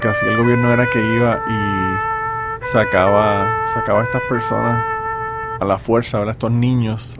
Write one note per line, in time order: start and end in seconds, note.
0.00 0.42 D5
0.42 1.29 B4
1.30 2.61 A4
2.61 3.05 B4
3.05 3.92 A4
3.93 4.33 B4
4.33 5.63 A4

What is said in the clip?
que hacía el gobierno era que iba y sacaba sacaba a estas personas a la fuerza, a estos niños